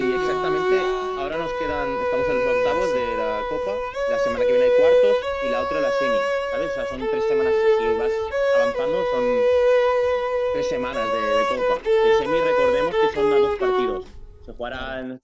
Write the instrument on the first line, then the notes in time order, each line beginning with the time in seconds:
violin
0.00 F#4
1.32 B4
3.93 C#5
4.37 B4
5.22 C#5
6.99 A4
8.30 C#5
8.74 B4
10.93 C#5
11.57 B4
11.84 A4
12.25 B4
12.91 A4
13.15 G#4
13.59 F#4